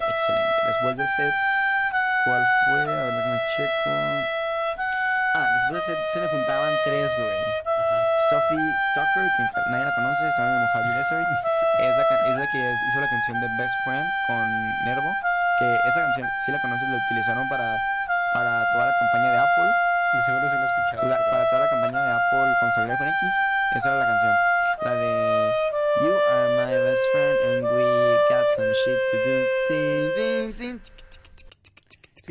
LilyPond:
\new Staff \with { instrumentName = "clarinet" } { \time 4/4 \tempo 4 = 63 e''4 g''4 fis''4 e''4~ | e''4 fis''4 dis''2 | e''4 g''4 f''2 | e''4 gis''4 g''2 |
f''4 g''2 f''4~ | f''2 e''4 f''4 | g''4 f''4 dis''4 d''4 | c''4 d''4 c''2 | }